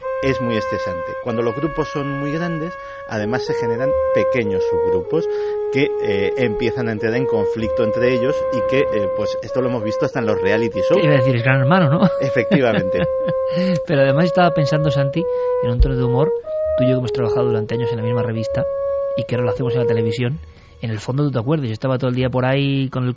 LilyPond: \new Staff \with { instrumentName = "horn" } { \time 4/4 \tempo 4 = 95 c''2 cis''2~ | cis''4 gis'8 ais'8 c''4 ais'4 | gis'2. ais'4 | c''2. cis''8 c''8 |
ais'4 c''4 cis''2 | c''2 cis''2 | b'4 ais'4 dis''4 gis'4 | ais'8 b'8 cis''4. b'8 ais'4 | }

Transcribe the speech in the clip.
es muy estresante. Cuando los grupos son muy grandes, además se generan pequeños subgrupos que eh, empiezan a entrar en conflicto entre ellos y que, eh, pues, esto lo hemos visto hasta en los reality shows. Iba a decir, es gran hermano, ¿no? Efectivamente. Pero además estaba pensando, Santi, en un tono de humor, tú y yo que hemos trabajado durante años en la misma revista y que ahora lo hacemos en la televisión, en el fondo tú te acuerdas, yo estaba todo el día por ahí con el